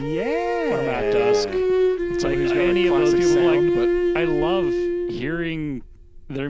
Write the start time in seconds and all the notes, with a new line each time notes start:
0.00 A#4
0.95 G#4
1.48 F#4
1.97 F4